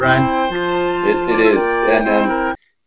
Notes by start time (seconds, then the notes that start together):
0.00 C4 E4 C5 G5
0.49 F3 F4 A5
1.30 D5
1.43 E5
1.52 A#3 D5 G5
2.03 C4 E4 C5
2.28 A#4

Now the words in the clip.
Ryan? It, it is. And, um,